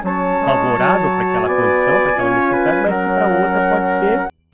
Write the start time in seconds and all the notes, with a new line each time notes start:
0.00 F#3 C#4 C#5 A5
0.41 G#3
0.75 F#3 F#4
1.44 B3 D5 G#5
2.15 C#4 F4 C#5
2.52 B4
2.86 F#3 C#4 A#4 F#5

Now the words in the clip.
favorável para aquela condição, para aquela necessidade, mas que para outra pode ser